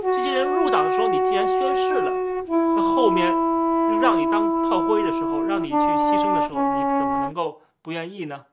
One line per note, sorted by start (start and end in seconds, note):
0.00 2.43 F#4
2.44 5.67 E4
5.67 6.48 D4
6.49 7.30 C#4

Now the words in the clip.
这些人入党的时候，你既然宣誓了，那后面又让你当炮灰的时候，让你去牺牲的时候，你怎么能够不愿意呢？